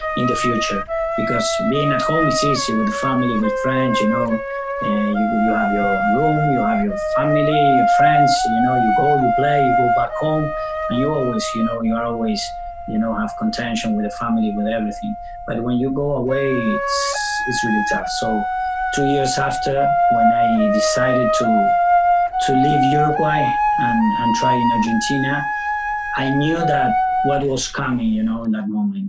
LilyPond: \new Staff \with { instrumentName = "flute" } { \time 4/4 \tempo 4 = 70 dis''4 e''4 dis''4 cis''4 | c''4 cis''4 f''2 | dis''8. f''4 fis''4 f''4 dis''16~ | dis''4.~ dis''16 f''2~ f''16~ |
f''2. cis''4 | gis''4 fis''2 f''4 | dis''4 f''4 fis''4 gis''4 | ais''4 gis''2 fis''4 | }